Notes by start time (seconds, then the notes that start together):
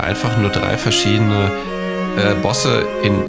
0.00 C4 D#4 D#5 F#5
0.80 C#4 F4 F5
1.24 G#4 C#5
1.63 F#3 A#4 D#5
2.05 D#4
2.45 G#3 G#4 C5
2.90 F#4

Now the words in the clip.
einfach nur drei verschiedene äh, Bosse in,